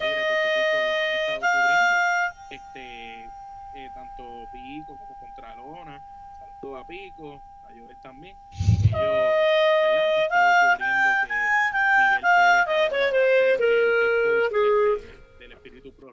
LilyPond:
\new Staff \with { instrumentName = "clarinet" } { \time 4/4 \tempo 4 = 128 dis''2. f''4~ | f''4 g''2.~ | g''1~ | g''1~ |
g''2. dis''4~ | dis''2 f''4 g''4 | gis''4 g''4 f''4 dis''8 cis''8 | c''4 ais'2 gis'4 | }